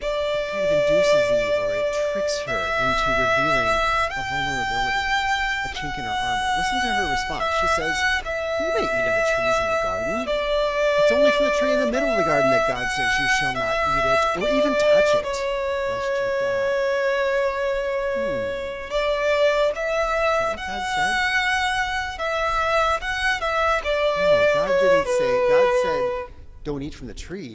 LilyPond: \new Staff \with { instrumentName = "violin" } { \time 4/4 \tempo 4 = 73 d''2. e''4~ | e''4 g''2 fis''4~ | fis''4 e''8 fis''8 e''2~ | e''8 d''2 e''4 fis''8~ |
fis''8 e''4 d''4 cis''4.~ | cis''2. d''4 | e''4 fis''2 e''4 | fis''8 e''8 d''4 cis''8 b'4. | }